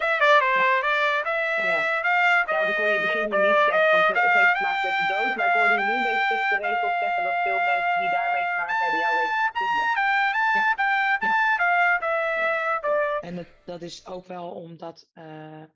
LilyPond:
\new Staff \with { instrumentName = "trumpet" } { \time 4/4 \tempo 4 = 145 e''8 d''8 c''4 d''4 e''4~ | e''4 f''4 dis''2 | d''4 dis''4 f''4 g''4~ | g''4 f''4 g''2 |
f''1~ | f''4 a''2 ais''4 | g''4 a''4 g''4 a''4 | f''4 e''2 d''4 | }